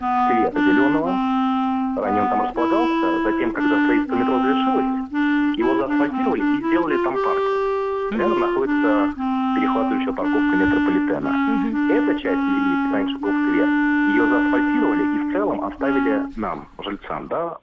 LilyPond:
\new Staff \with { instrumentName = "clarinet" } { \time 4/4 \tempo 4 = 118 b4 d'4 c'2 | b4 e'2 d'4 | c'2 d'4 e'8 d'8 | c'8 d'8 e'8 f'8 g'2 |
f'4 d'4 c'2 | d'2 cis'4 d'4 | cis'2 d'2~ | d'2. cis'4 | }